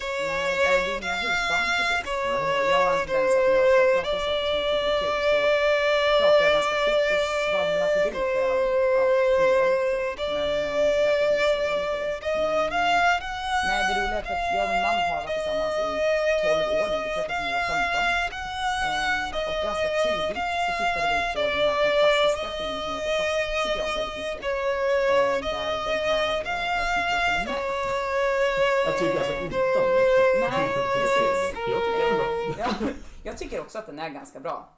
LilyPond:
\new Staff \with { instrumentName = "violin" } { \time 4/4 \tempo 4 = 59 cis''4 f''4 cis''4 c''4 | d''1 | c''2 d''2 | dis''8 f''8 fis''4 f''4 dis''4~ |
dis''4 f''4 fis''4 dis''4 | f''4 d''4 dis''2 | cis''4 dis''4 f''4 cis''4~ | cis''4 c''4 cis''4 ais'4 | }